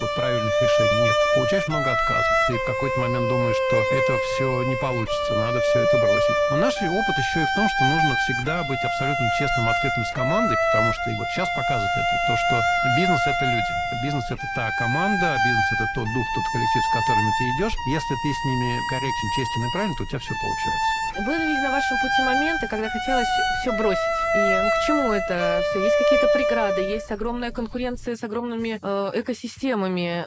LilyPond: \new Staff \with { instrumentName = "violin" } { \time 4/4 \tempo 4 = 71 d''2 e''4 c''4~ | c''2 d''2 | g''2 f''2 | e''4 f''2.~ |
f''4 g''2 a''4~ | a''4 ais''2. | a''4 g''2 fis''4 | e''2 d''2 | }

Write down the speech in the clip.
вот правильных решений. Нет, ты получаешь много отказов. Ты в какой-то момент думаешь, что это все не получится, надо все это бросить. Но наш опыт еще и в том, что нужно всегда быть абсолютно честным, открытым с командой, потому что и вот сейчас показывает это, то, что бизнес– это люди. Бизнес– это та команда, бизнес– это тот дух, тот коллектив, с которыми ты идешь. Если ты с ними корректен, честен и правильно, то у тебя все получается. Были ли на вашем пути моменты, когда хотелось все бросить? И ну, к чему это все? Есть какие-то преграды, есть огромная конкуренция с огромными э, экосистемами.